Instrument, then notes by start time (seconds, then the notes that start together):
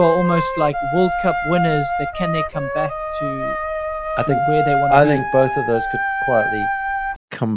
flute
0.00 C5
0.71 F5
2.12 D#5
2.52 C#5
2.88 D#5
4.29 F5
5.02 G#5
5.71 G5